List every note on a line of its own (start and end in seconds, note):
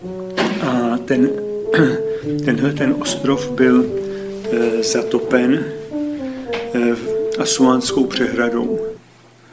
0.02 1.09 F#3
1.09 1.64 G#3
1.64 2.19 A3
2.22 2.77 D3
2.77 3.02 D4
3.02 3.30 C#4
3.32 3.59 B3
3.60 3.87 A3
3.88 4.42 G3
4.42 5.90 A3
5.90 6.18 D4
6.18 6.45 C4
6.45 7.00 A#3
7.04 7.57 A3
7.57 7.85 A#3
7.87 8.13 G3
8.13 8.40 C4
8.40 8.65 A#3
8.65 8.92 A3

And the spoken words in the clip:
A ten, tenhle ten ostrov byl eh, zatopen Asuánskou přehradou.